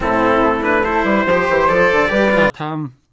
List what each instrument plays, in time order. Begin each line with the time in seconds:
0.00 bassoon A2, cello C4, flute E4, trumpet A4
0.42 bassoon A3
0.61 cello D4, trumpet B4
0.83 cello E4, flute A4, trumpet C5
1.03 bassoon G3, flute B4
1.25 bassoon F3, cello G4, flute C5
1.49 bassoon E3
1.68 bassoon F3, cello A4, trumpet D5
1.92 bassoon D3
2.08 bassoon G3, cello G4, flute B4
2.31 cello F4